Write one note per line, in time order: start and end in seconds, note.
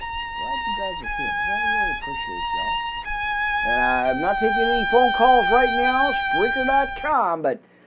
0.00 1.02 A#5
1.03 2.01 G#5
2.01 3.03 A#5
3.05 4.04 G#5
4.04 7.09 G5